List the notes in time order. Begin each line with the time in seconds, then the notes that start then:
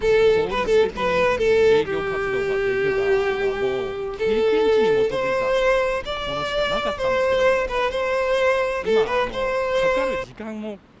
0.01 A4
0.50 B4
0.66 A4
0.95 B4
1.38 A4
1.85 G4
4.18 A4
5.10 C5
6.05 D5
6.97 C5
7.68 B4
7.91 C5
8.85 A4
9.06 B4
9.32 C5